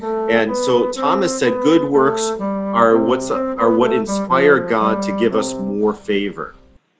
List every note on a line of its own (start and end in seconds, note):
0.00 0.46 A3
0.46 0.94 B3
0.94 1.41 C4
1.41 1.89 B3
1.93 2.38 A3
2.38 2.86 G3
2.89 3.32 C3
3.32 3.56 C4
3.57 3.79 B3
3.79 4.03 A3
4.06 4.27 G3
4.27 4.75 F3
4.80 5.28 G3
5.28 5.76 C3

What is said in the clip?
And so Thomas said, Good works are what's are what inspire God to give us more favor.